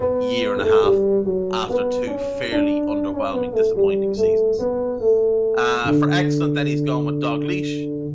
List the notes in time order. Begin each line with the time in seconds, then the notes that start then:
0.00 B3
0.62 A3
0.84 G3
1.24 F#3
1.69 B3
2.06 C#4
2.51 D4
3.13 C#4
3.33 B3
3.53 A3
3.76 G3
4.17 A3
4.59 B3
5.00 A3
5.84 D3